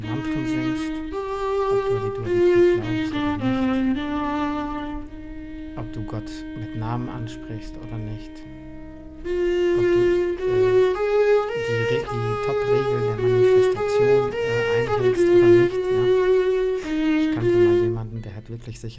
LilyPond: \new Staff \with { instrumentName = "viola" } { \time 4/4 \tempo 4 = 107 dis'2 g'2 | f'4 dis'8 d'8 c'4 d'4~ | d'4 dis'2.~ | dis'1~ |
dis'8 f'2 fis'4 gis'8~ | gis'8 ais'4 gis'2 fis'8~ | fis'8 gis'4 ais'4 gis'16 fis'16 f'4 | fis'2 dis'4 f'4 | }